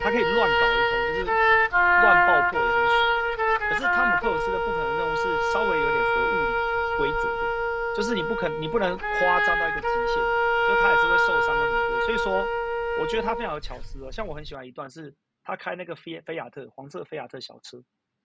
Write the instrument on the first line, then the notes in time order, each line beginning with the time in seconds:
oboe
0.00 A#4
1.26 A4
1.71 F4
2.53 A#4
3.37 A4
3.59 G#4
3.81 F4
4.21 A#4
9.01 G#4
9.83 A#4